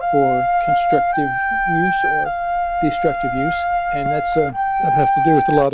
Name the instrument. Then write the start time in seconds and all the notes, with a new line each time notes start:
flute
0.00 F5
1.13 G5
2.25 F5
4.51 G5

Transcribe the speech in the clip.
for constructive use or destructive use, and that's uh, that has to do with a lot